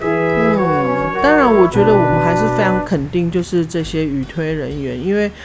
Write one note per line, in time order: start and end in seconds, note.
0.00 0.56 E3
0.00 0.58 G#4
0.00 1.11 B4
0.00 0.56 E5
0.56 1.72 F#3
0.56 0.85 F#4
0.56 1.72 C#5
0.85 1.14 C#4
1.11 1.42 F#4
1.11 1.69 A#4
1.45 1.74 E4
1.71 2.88 B2
1.71 2.90 D4
1.71 2.86 F#4
1.71 2.87 B4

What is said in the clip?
嗯，当然，我觉得我们还是非常肯定，就是这些语推人员，因为